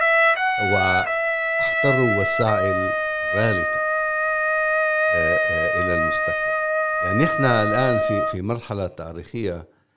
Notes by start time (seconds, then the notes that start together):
0.00 E5
0.36 F#5
1.06 E5
2.46 D#5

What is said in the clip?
واختاروا وسائل رالتة آه، آه، إلى المستقبل. يعني نحن الآن في في مرحلة تاريخية